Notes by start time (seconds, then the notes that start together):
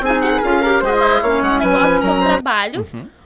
0.00 C4 D#4 G#4 G#5
0.21 F#5
0.43 C#4 F4 F5
0.61 G4 A#4
0.80 G#3 G#4 C5 D#5
1.21 A#3 C#4 C#5 F5
1.42 G#3 F#5
1.60 F#3 B4 G#5
1.81 F3
2.00 F#3 A#4 A#5
2.20 C5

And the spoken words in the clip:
Por que não transformar um negócio que eu trabalho Uhum.